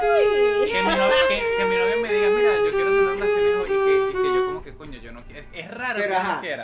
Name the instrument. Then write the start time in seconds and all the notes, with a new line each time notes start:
violin
0.00 G#4
0.69 A#4
0.92 C5
1.36 A#4
2.07 G#4
2.72 G4
3.20 G#4
3.67 G4
4.13 F#4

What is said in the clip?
Uy. Que mi, novio, que, que mi novio me diga, mira, yo quiero tener relaciones hoy y que, y que yo como que coño, yo no quiero. Es raro Pero que ajá, no quiera.